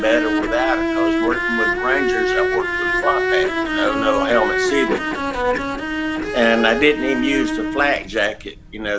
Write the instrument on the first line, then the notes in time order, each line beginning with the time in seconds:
cello
0.00 D#4
0.46 E4
1.33 F4
1.75 F#4
2.61 F4
3.02 F#4
3.47 E4
3.66 D#4
3.87 C#4
4.29 F#4
4.69 E4
4.97 D#4
5.15 C#4
5.34 B3
5.57 C#4
5.78 D#4
6.23 G#4
6.85 D#4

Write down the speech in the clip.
better without it because working with the Rangers, I worked with a flat pad, you know, no helmets either. And I didn't even use the flak jacket. You know,